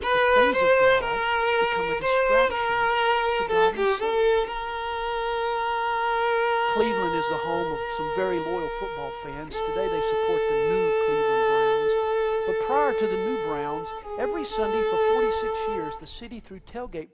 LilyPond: \new Staff \with { instrumentName = "violin" } { \time 4/4 \tempo 4 = 120 b'4 c''4 ais'2 | c''4 ais'2 a'8 g'8 | a'4 ais'2.~ | ais'1~ |
ais'2. a'4~ | a'1~ | a'1 | gis'4 a'2. | }